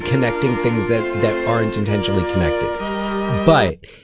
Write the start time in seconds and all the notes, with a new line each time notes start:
0.00 A#3 D4 F4 A#4
0.92 A3 C4 C5
1.83 A#3 F4 A#4 D5
2.78 G3 G4 D#5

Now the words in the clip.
connecting things that that aren't intentionally connected. But